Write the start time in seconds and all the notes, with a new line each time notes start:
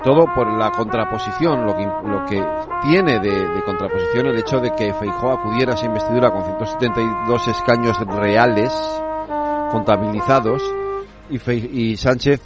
0.00 D#4
0.25 F4
0.88 F#4
1.43 D#4
2.05 C#4
2.36 D#4
2.69 F4
2.96 F#4
3.27 G#4
3.88 A#4
4.46 D#4
5.06 F4
5.64 D#4
6.85 F4
8.10 D#4
9.28 D4
9.85 D#4
10.17 F4
10.45 G4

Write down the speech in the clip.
todo por la contraposición, lo que, lo que tiene de, de, contraposición el hecho de que Feijó acudiera a esa investidura con 172 escaños reales contabilizados y, y Sánchez